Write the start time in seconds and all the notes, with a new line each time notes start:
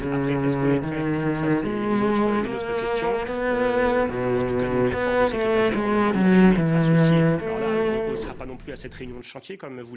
0.00 C#3
0.82 D#3
1.63 G#3
2.44 A#3
3.27 B3
4.09 B2
4.93 B3
5.31 A3
5.74 G#3
6.14 F#3
6.56 E3
7.39 A3